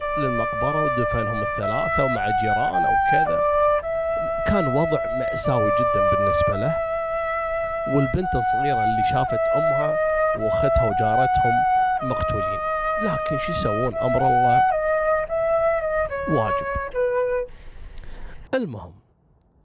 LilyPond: \new Staff \with { instrumentName = "flute" } { \time 4/4 \tempo 4 = 110 d''2. e''4 | fis''4 g''4 d''4 e''4~ | e''2 d''2 | e''2. fis''4~ |
fis''4 e''4 dis''4 e''4 | fis''2 dis''2~ | dis''4. e''8 fis''4 dis''4 | e''4 dis''8 cis''4. b'4 | }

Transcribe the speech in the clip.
للمقبرة ودفنهم الثلاثة ومع جيران أو كذا كان وضع مأساوي جدا بالنسبة له. والبنت الصغيرة اللي شافت أمها وأختها وجارتهم مقتولين. لكن شو يسوون؟ أمر الله واجب. المهم